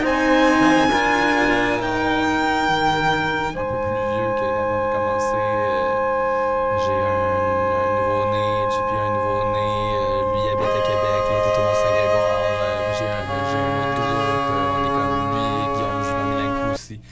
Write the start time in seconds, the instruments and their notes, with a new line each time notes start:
0.00 cello C4 D#4, saxophone C5, violin G#5
0.89 cello D4 F4, saxophone A#4
1.77 cello D#4, violin G5
2.68 cello D#3
3.54 cello G#3, saxophone C5, violin G#5
10.63 cello G#4, violin D#5
13.24 cello C#3, saxophone C#5, violin F5
15.89 cello C#4